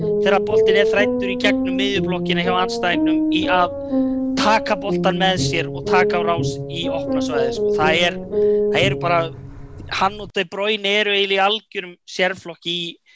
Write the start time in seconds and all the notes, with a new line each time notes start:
0.00 G#3
0.49 A3
0.98 B3
1.42 C4
1.95 F3
2.43 A#3
2.92 D#4
3.42 C#4
3.90 C4
4.39 C#4
4.87 F3
5.37 C#3
5.84 G#3
6.37 C#3
6.83 C#4
7.07 C4
7.31 A#3
7.55 G#3
7.81 F#3
8.30 G#3
8.81 C#3